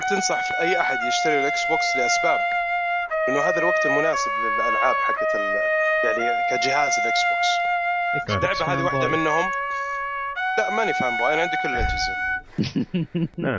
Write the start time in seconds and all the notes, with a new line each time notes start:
0.00 F#5
1.01 F5
3.10 D#5
4.12 C#5
5.16 D#5
6.18 F5
8.29 C#5
10.35 F#5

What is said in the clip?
تنصح في أي أحد يشتري ال Xbox لأسباب. انه هذا الوقت المناسب للألعاب حقت ال... يعني كجهاز ال Xbox. اللعبه هذه واحدة منهم. لا ماني fanboy. أنا عندي كل الأجهزة. لا